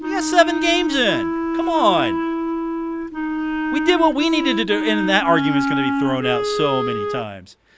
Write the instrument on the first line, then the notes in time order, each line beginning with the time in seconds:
clarinet
0.00 D#4
1.03 E4
3.11 D#4
4.15 E4
4.66 D#4
5.19 C#4
6.19 G#4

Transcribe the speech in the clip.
We got seven games in. Come on. We did what we needed to do. And that argument is going to be thrown out so many times.